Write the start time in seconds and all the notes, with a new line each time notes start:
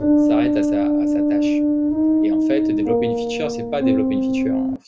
0.00 D4
1.90 D#4
2.85 A#3
3.80 C4